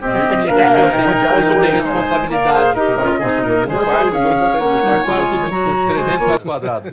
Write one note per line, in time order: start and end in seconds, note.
0.00 0.46 C4
0.00 0.47 C4
0.00 0.46 G4
0.00 0.47 D#5
0.47 0.92 A#3
0.47 0.93 D4
0.47 1.84 A#4
0.47 0.92 F5
0.92 1.38 D#4
0.92 2.28 D#4
0.92 1.84 G5
1.38 1.83 D#3
1.83 2.28 G#3
1.83 2.30 C5
1.83 2.30 G#5
2.28 2.73 A#3
2.28 2.51 A#4
2.28 2.53 D5
2.28 2.74 F5
2.53 2.76 G#4
2.53 2.74 C5
2.74 2.98 D#4
2.74 2.99 G4
2.74 3.19 A#4
2.74 3.66 D#5
2.98 3.21 C#4
2.98 3.21 F4
3.19 3.45 C4
3.19 3.66 D#4
3.19 3.42 G#4
3.43 3.66 A#3
3.43 3.66 A#4
3.66 4.12 G#3
3.66 4.59 G#4
3.66 4.11 C5
3.66 4.12 G#5
4.11 4.57 C#4
4.11 5.95 C#5
4.11 4.58 F5
4.58 5.04 A#3
4.58 4.81 C#4
4.58 5.02 F#5
4.81 5.03 D#4
5.02 5.50 G#3
5.02 5.49 F4
5.02 5.48 G#5
5.50 5.95 F#3
5.50 6.19 F#4
5.50 5.96 A#5
5.95 6.18 G#3
5.95 6.18 C5
5.95 6.37 G#5
6.18 6.37 A#3
6.18 6.37 F4
6.18 6.37 C#5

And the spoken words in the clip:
diz- Consumir, é, consumir, diz ela que não tem responsabilidade com para ao consumir. Num Não é quarto isso, de quando- 800, Que num quarto de do 800 metros. 300 metros quadrados.